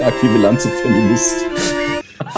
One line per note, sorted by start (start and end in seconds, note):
0.00 0.51 E4
0.00 0.52 G4
0.00 1.50 C5
0.00 0.50 A#5
0.50 1.01 F4
0.50 2.01 F4
0.50 1.51 A5
1.02 1.51 E4
1.50 2.01 D4
1.50 2.01 D5
1.50 2.01 A#5